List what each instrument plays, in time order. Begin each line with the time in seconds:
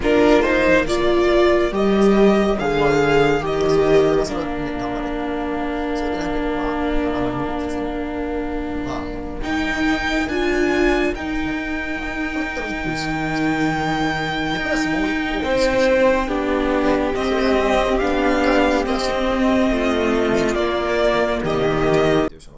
0.00 cello A#3, viola D4, violin F4 A#4
0.42 viola D#4, violin C5
0.86 viola F4, violin A#4 D5
1.71 cello G3, viola G4, violin D#5
2.58 cello D3, viola G#4, violin F5
3.40 cello D#3, viola G4, violin D#5
4.26 cello A#3, viola D4, violin F5
9.42 viola D#4, cello D#4, violin G5
10.27 cello D4, viola F4, violin G#5
11.14 cello D#4, viola D#4, violin G5
12.84 cello D#3
14.56 cello D#4
15.42 cello C4, violin C5
16.27 cello B3, viola D4, violin G4
17.14 viola C4, cello C4, violin D#5
17.99 cello B3, viola D4, violin F5
18.85 viola C4, cello C4, violin D#5
19.70 cello A3, violin F4
20.54 cello A#3, viola A#3, violin D5
21.43 cello D#3, violin G4 D#5